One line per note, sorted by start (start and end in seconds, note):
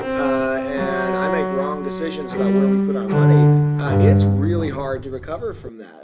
0.00 0.77 C4
0.77 2.33 F#3
2.36 3.12 G3
3.12 3.88 D3
3.88 4.66 G2